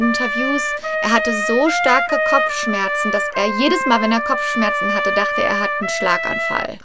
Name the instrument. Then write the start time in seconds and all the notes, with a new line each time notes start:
trumpet
0.00 D5
0.82 D#5
1.66 F5
2.08 D#5
2.48 D5
3.33 C5
4.15 D5
5.81 E5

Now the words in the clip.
Interviews, er hatte so starke Kopfschmerzen, dass er jedes Mal, wenn er Kopfschmerzen hatte, dachte, er hat einen Schlaganfall.